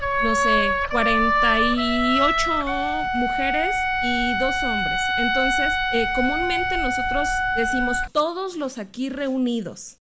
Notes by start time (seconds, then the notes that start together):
0.00 C#5
0.89 D5
1.76 E5
2.66 F#5